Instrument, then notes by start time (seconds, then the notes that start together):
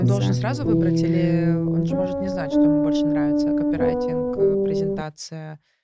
tuba
0.00 B2
0.64 E3
1.89 C#4
2.51 D4
3.78 B3
4.36 G3